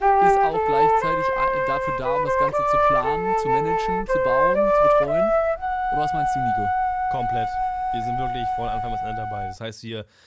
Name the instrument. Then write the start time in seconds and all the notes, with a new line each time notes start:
flute
0.00 G4
0.52 A4
1.00 C5
2.03 B4
2.25 C5
2.52 D5
3.03 A4
4.07 C5
4.54 D5
5.06 E5
5.55 F#5